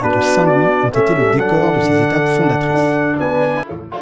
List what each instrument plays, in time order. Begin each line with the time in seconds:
0.00 tuba B3, trombone D4, horn F#4, trumpet B4
0.46 trumpet D5
0.92 tuba A3, trombone C#4, horn A4, trumpet E5
1.16 tuba G3
1.37 tuba F#3, trombone D4, trumpet F#5
1.57 tuba E3
1.81 tuba D3
2.73 tuba D4
3.19 tuba B3, horn B4, trumpet G#5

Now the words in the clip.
et de Saint-Louis ont été le décor de ces étapes fondatrices.